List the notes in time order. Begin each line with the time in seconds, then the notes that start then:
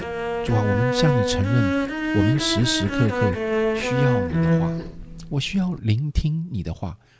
0.00 A#3
0.49 B3
1.44 C#4
1.89 D#4
2.38 E4
2.62 D#4
2.88 C#4
3.09 B3
3.34 A3
3.82 B3
4.32 E3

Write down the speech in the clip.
主啊，我们向你承认，我们时时刻刻需要你的话，我需要聆听你的话，